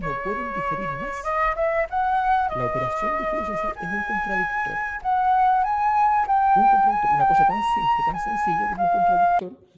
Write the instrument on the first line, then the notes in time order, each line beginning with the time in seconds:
flute
0.01 C#5
1.23 D#5
1.55 E5
1.89 F#5
2.48 D#5
3.75 G#5
5.02 F#5
5.63 G#5
6.27 G5
6.89 G#5
7.20 G5
7.49 A#5
8.12 G#5
8.77 F5